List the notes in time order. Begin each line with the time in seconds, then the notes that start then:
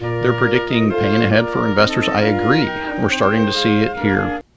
0.00 A#2 F4 A#4 D5
0.44 A#3
0.67 D#5
0.88 A3 C5 F5
1.30 A#3 A#4 D5
1.76 C4 D#4 D#5
1.88 A4
2.19 D4 F4 A#4 F5
2.61 D#4 G5
2.86 D4
3.07 C4 C5
3.34 A#3
3.52 G#3 F5
3.96 A#3 D4 A#4
4.17 G#4